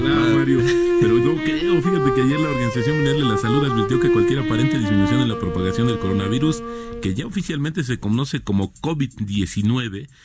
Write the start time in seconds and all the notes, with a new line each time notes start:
0.00 E4
0.46 F4
1.36 D#4
1.60 F4
1.82 G4
2.29 C5
2.74 A#4
3.21 G4
3.43 G#4
3.67 G4
3.90 F4
4.38 D#4
4.82 D4
5.28 A#3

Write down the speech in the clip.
Ojalá, Mario. Pero no creo. Fíjate que ayer la Organización Mundial de la Salud advirtió que cualquier aparente disminución en la propagación del coronavirus, que ya oficialmente se conoce como COVID-19,